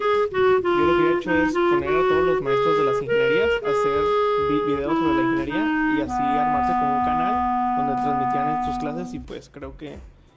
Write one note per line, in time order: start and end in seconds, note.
0.00 0.28 G#4
0.31 0.61 F#4
0.61 1.22 F4
1.24 1.52 D#4
1.52 1.82 F4
1.83 2.42 F#4
2.42 3.02 G#4
3.06 3.61 A#4
3.61 4.83 G#4
4.84 5.45 E4
5.46 6.05 D#4
6.05 9.23 B3